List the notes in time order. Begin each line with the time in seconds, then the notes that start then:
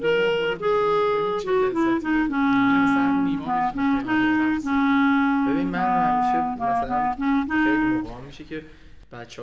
0.00 A#4
0.59 G#4
1.43 F#4
1.71 E4
2.01 D#4
2.28 C#4
3.43 B3
3.73 C#4
4.04 D#4
4.62 C#4
5.73 B3
6.57 A#3
6.86 B3
7.17 C#4
7.46 D#4